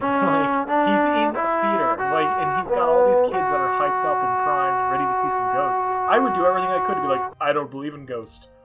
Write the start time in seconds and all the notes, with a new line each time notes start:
0.01 C#4
0.67 D4
1.34 E4
1.98 F#4
2.68 B3
3.32 F#4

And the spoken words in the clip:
Like, he's in a theater, like, and he's got all these kids that are hyped up and primed and ready to see some ghosts. I would do everything I could to be like, I don't believe in ghosts,